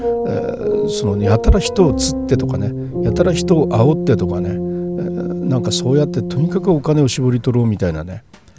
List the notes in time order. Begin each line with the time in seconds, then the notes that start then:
0.00 A#3
0.60 G#3
1.22 A#3
1.77 C4
2.32 C3
2.93 F3